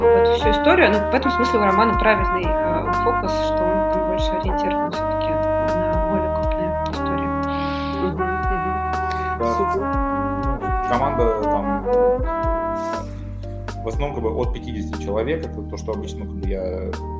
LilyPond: \new Staff \with { instrumentName = "trombone" } { \time 4/4 \tempo 4 = 147 ais4 d'4 dis'4 f'4~ | f'2 dis'4 f'4 | dis'2. d'4 | dis'1~ |
dis'4 cis'2. | fis'2. f'4 | cis'2 fis'4 e'4 | d'8 cis'8 b4 e'2 | }